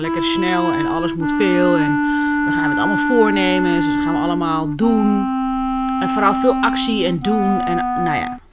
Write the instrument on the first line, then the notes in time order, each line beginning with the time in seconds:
clarinet
0.00 E4
1.16 D4
4.77 C4
7.18 B3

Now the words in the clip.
lekker snel en alles moet veel en we gaan met allemaal voornemens, dus dat gaan we allemaal doen. En vooral veel actie en doen en nou ja,